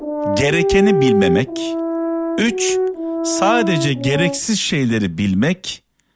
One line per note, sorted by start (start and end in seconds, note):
0.00 0.46 D4
0.46 1.45 G4
1.47 2.45 E4
2.47 2.94 F#4
2.94 3.92 E4
3.93 4.42 C#4